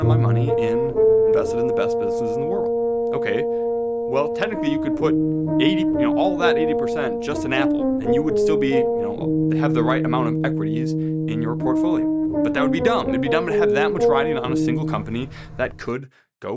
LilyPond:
\new Staff \with { instrumentName = "tuba" } { \time 4/4 \tempo 4 = 129 ais,4 ais4 a4 ais4~ | ais1~ | ais4.~ ais16 dis'4 dis4 dis'16~ | dis'8. d'4 ais2 dis'16~ |
dis'16 d'8 c'8 ais8 gis4 ais4 dis16~ | dis1~ | dis4 dis'4. d'8 c'8 b8 | c'8 ais8 gis4 ais4 dis4 | }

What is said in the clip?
of my money in invested in the best businesses in the world. Okay, well, technically, you could put 80, you know, all that 80% just in Apple, and you would still be, you know, have the right amount of equities in your portfolio. But that would be dumb. It'd be dumb to have that much riding on a single company that could go